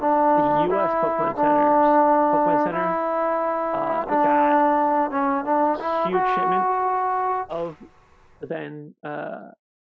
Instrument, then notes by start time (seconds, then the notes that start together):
trombone
0.00 D4
0.70 E4
1.35 D4
2.71 E4
4.08 D4
5.10 C#4
5.44 D4
5.79 E4
6.12 F#4